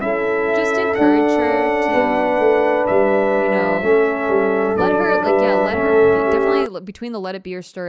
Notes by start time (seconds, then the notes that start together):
0.00 C#4 E4 A4 E5
0.94 D4 F#5
1.45 C#4
1.92 B3 B4
2.38 A3
2.86 G3 E5
3.81 A3 C#4 A4
4.28 G3
4.76 F#3 D4 D5
5.24 G3 B4 E5
5.69 A3 C#4 A4
6.23 G4